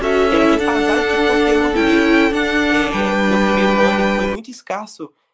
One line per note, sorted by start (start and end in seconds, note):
0.00 0.58 C#4
0.00 0.30 F#4
0.00 2.91 A4
0.00 0.59 E5
0.31 0.60 E4
0.58 1.74 D4
0.58 1.75 F#5
1.74 2.31 C#4
1.74 2.31 E4
1.74 2.33 G5
2.31 2.89 D4
2.31 4.35 D4
2.31 2.91 F#5
2.91 4.35 G3
2.91 4.35 B4
2.91 4.35 G5